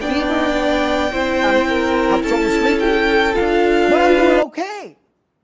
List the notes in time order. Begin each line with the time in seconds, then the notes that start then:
0.00 B3 D4 D5 G5
1.12 C4 E4 C5
1.68 A#4
2.22 C#4 A4 A5
2.79 G5
3.34 D4 F4 F5
3.92 B4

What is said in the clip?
fever. I'm have trouble sleeping. But I'm doing okay,